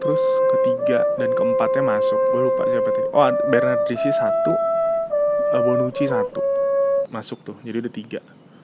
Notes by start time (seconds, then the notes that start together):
0.00 C5
0.78 D5
1.18 C5
3.13 D5
3.94 E5
5.10 D5
5.92 C#5
6.08 B4
6.32 C#5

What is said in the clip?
Terus ketiga dan keempatnya masuk. Gue lupa siapa tadi. Oh Bernardeschi satu uh, Bonucci satu. Masuk tuh jadi udah tiga.